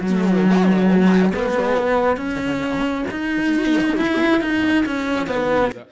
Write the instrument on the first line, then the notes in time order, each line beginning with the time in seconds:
cello
0.00 F#3
1.34 B3
2.16 C#4
3.10 D#4
3.97 E4
4.40 D#4
4.85 C#4
5.27 B3